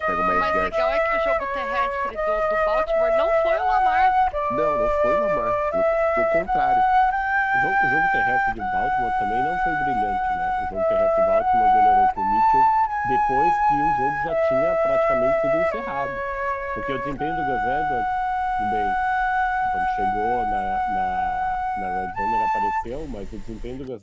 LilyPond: \new Staff \with { instrumentName = "flute" } { \time 4/4 \tempo 4 = 84 dis''4 e''4 cis''4 dis''4 | e''4 fis''4 d''2 | e''4 fis''4 g''2 | fis''2. e''4 |
fis''4 a''4 gis''2 | e''2 cis''2 | fis''1~ | fis''2. a''4 | }